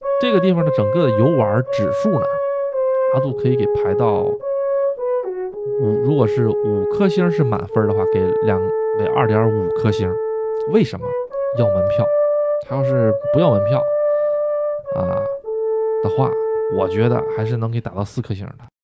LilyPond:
\new Staff \with { instrumentName = "horn" } { \time 4/4 \tempo 4 = 109 cis''4 c''2 cis''4~ | cis''4 c''4 gis'2 | cis''4 b'8 fis'8 gis'2~ | gis'2 a'2~ |
a'1 | b'8 cis''8 d''2 cis''4 | d''2. cis''4 | a'1 | }